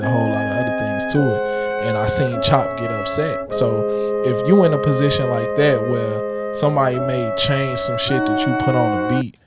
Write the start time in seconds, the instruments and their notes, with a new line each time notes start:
0.00 tuba C4, trombone G#4, horn D#5, trumpet G#5
1.15 tuba G#3, horn C5, trumpet F#5
2.31 tuba C#4, horn C#5, trumpet E5
3.48 tuba G#3, horn C5, trumpet D#5
6.93 tuba C#4, horn C#5, trumpet E5
8.07 tuba D#4, trombone F#4, trumpet F#5
8.66 horn C5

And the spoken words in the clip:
a whole lot of other things to it, and I seen Chop get upset. So if you in a position like that where somebody may change some shit that you put on the beat,